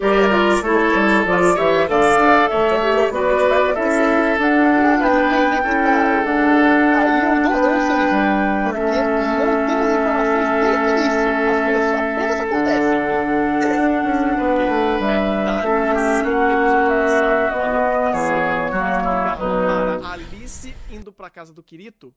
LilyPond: <<
  \new Staff \with { instrumentName = "flute" } { \time 4/4 \tempo 4 = 96 d''4 cis''4 d''8 e''8 f''4 | e''4 d''4 e''4 fis''4 | g''2 fis''2 | g''2 e''2~ |
e''1 | fis''1 | e''2 fis''4 e''4 | dis''4 cis''2 b'4 | }
  \new Staff \with { instrumentName = "oboe" } { \time 4/4 ais'4 a'4. cis''8 d''4 | cis''4 b'4 a'2 | b'4 a'2. | b'2 a'2~ |
a'1~ | a'2. b'4~ | b'4 a'8 g'8 fis'2~ | fis'4 gis'4 fis'8 e'8 dis'4 | }
  \new Staff \with { instrumentName = "clarinet" } { \time 4/4 g'8 f'8 e'4 f'8 g'8 a'4~ | a'8 g'8 fis'4 e'4 d'4~ | d'4 e'4 d'2~ | d'2 cis'2~ |
cis'1 | d'1~ | d'4 cis'2. | b2 ais4 fis4 | }
  \new Staff \with { instrumentName = "bassoon" } { \time 4/4 g4 a8 g8 f8 e8 d8 d'8 | a4 b4 cis'4 d'4 | b4 cis'4 d'2 | b4 g4 a2~ |
a1 | d2 d'8 cis'8 b8 a8 | g4 a4 ais2 | b4 e4 fis4 b,4 | }
>>